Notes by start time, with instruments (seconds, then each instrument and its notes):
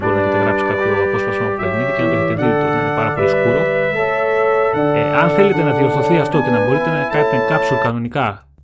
0.00 tuba G3, trombone D4, horn B4, trumpet D5
0.79 trombone G4
1.58 tuba F#3, horn C#5, trumpet E5
1.97 tuba E3
2.35 tuba D3, trombone A4, horn D5, trumpet F#5
3.16 tuba G3, trombone B4, trumpet E5
3.92 tuba A3, trombone A4, horn C#5
4.73 tuba D3, horn D5, trumpet F#5
5.51 tuba D4, trombone D4, horn A4
5.92 tuba C#4
6.32 tuba B3, horn B4, trumpet G#5
6.71 trombone E4
7.10 tuba A3, horn C#5, trumpet A5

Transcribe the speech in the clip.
μπορεί να έχετε γράψει κάποιο απόσπασμα από παιχνίδι και να το έχετε δει το να είναι πάρα πολύ σκούρο. Ε, αν θέλετε να διορθωθεί αυτό και να μπορείτε να κάνετε capture κανονικά